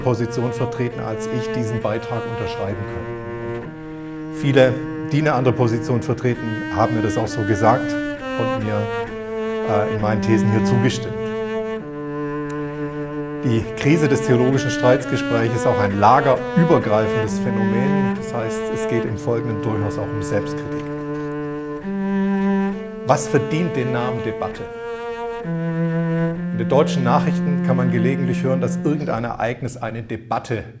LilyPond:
\new Staff \with { instrumentName = "cello" } { \time 4/4 \tempo 4 = 66 ais4 a4 ais4 ais,4 | dis2. dis'4 | d'4 c'8 ais8 a4 g4 | a4 d2 a4 |
d'8 cis'8 b8 ais8 b8 a8 g4 | a4 d2. | g4 a2 ais4 | e4 f2. | }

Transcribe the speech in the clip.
Position vertreten, als ich diesen Beitrag unterschreiben könnten. Und viele, die eine andere Position vertreten, haben mir das auch so gesagt und mir äh, in meinen Thesen hier zugestimmt. Die Krise des theologischen Streitsgesprächs ist auch ein lagerübergreifendes Phänomen. Das heißt, es geht im Folgenden durchaus auch um Selbstkritik. Was verdient den Namen Debatte? In den deutschen Nachrichten kann man gelegentlich hören, dass irgendein Ereignis eine Debatte